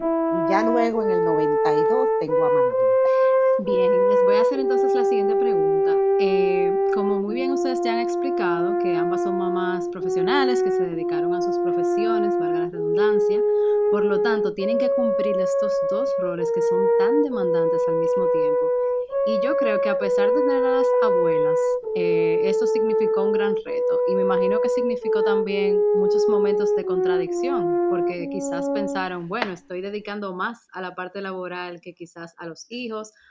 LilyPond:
\new Staff \with { instrumentName = "horn" } { \time 4/4 \tempo 4 = 66 e'4 a'4. b'8 c''4 | b'4 g'2. | f'2. fis'4 | f'2 gis'2 |
cis''2 ais'4 b'4~ | b'4 cis''4 b'2 | a'2 b'4. a'8 | gis'4. fis'8 f'4 cis'4 | }